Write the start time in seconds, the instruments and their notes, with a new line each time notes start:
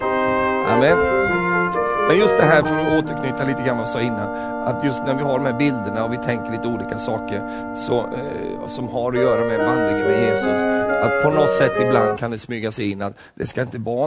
0.00 tuba C4, trombone D#4, horn G4, trumpet C5
0.65 tuba A#3, trombone D4
0.85 tuba A3, trombone C4, horn C5, trumpet F5
1.09 tuba G3
1.28 tuba F3, trombone F4, horn A#4
1.53 horn A4
1.72 tuba A#3, horn A#4, trumpet D5
1.95 tuba G#3
2.16 tuba F#3, trombone A#3, trumpet D#5
2.40 tuba F3
2.60 tuba D#3, trombone D#4, trumpet G5
3.02 tuba A#3, trombone D4, trumpet F5
9.13 trombone A#4, horn D5
9.55 tuba D#4, horn D#5, trumpet F#5
10.01 tuba G3, horn C#5
10.40 tuba C4, trombone G#4, horn D#5
10.87 tuba C#4, trumpet F5
11.07 horn C#5
11.30 tuba F#3, trombone A#4, trumpet D#5
11.74 tuba G#3, trombone G#4, horn C5
11.97 trombone F#4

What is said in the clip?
Amen. Men just det här, för att återknyta lite grann vad jag sa innan, att just när vi har de här bilderna och vi tänker lite olika saker så, eh, som har att göra med vandringen med Jesus, att på något sätt ibland kan det smyga sig in att det ska inte vara